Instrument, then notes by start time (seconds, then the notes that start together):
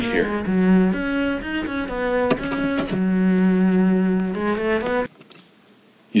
cello
0.00 A#3
0.20 G#3
0.46 F#3
0.92 C#4
1.41 D#4
1.67 C#4
1.88 B3
2.38 C#4
2.90 F#3
4.34 G#3
4.57 A3
4.81 B3